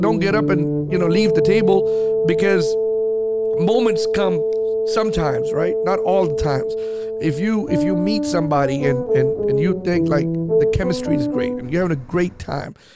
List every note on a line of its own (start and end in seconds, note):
0.00 0.28 E3
0.30 0.86 D3
0.88 7.67 A3
7.68 8.51 D4
8.51 8.79 C#4
8.80 9.06 B3
9.06 9.34 A3
9.37 9.65 G#3
9.65 9.93 F#3
9.93 10.48 E3
10.48 10.76 A3
10.82 11.05 B3
11.05 11.32 D4
11.32 11.60 B3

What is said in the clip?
don't get up and, you know, leave the table because moments come sometimes, right? Not all the times. If you if you meet somebody and and and you think like the chemistry is great and you're having a great time